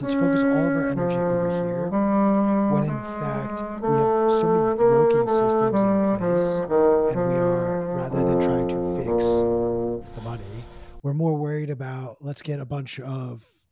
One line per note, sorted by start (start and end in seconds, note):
0.00 0.95 C#4
0.95 1.90 F3
1.90 2.85 G3
2.86 3.81 G#3
3.81 4.76 A3
4.77 5.24 A#3
5.24 5.71 A3
5.71 6.18 G3
6.19 6.66 F3
6.68 7.13 D#3
7.13 8.08 F3
8.09 9.04 F2
9.04 10.00 A#2